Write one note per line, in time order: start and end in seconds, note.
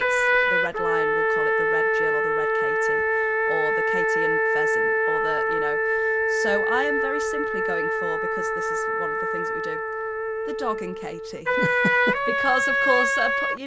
0.00 0.71 B4
0.74 11.45 A4
11.45 12.14 B4
12.14 13.56 C#5